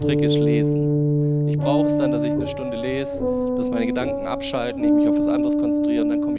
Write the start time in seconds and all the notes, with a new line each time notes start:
0.00 D3
1.58 D4
2.38 C#4
3.20 B3
4.01 C#4
4.79 D4